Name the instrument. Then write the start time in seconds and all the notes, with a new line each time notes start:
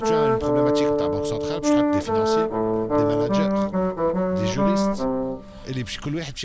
bassoon
0.00 A3
0.39 D3
1.60 D4
2.06 A3
2.50 A2
2.88 D3
3.28 G3
3.72 F#3
3.96 E3
4.13 F#3
4.56 G3
4.96 C3